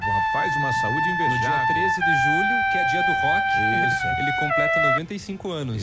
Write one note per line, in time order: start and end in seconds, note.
0.00 2.00 A5
2.00 4.00 G5
4.00 4.50 F#5
4.50 4.98 E5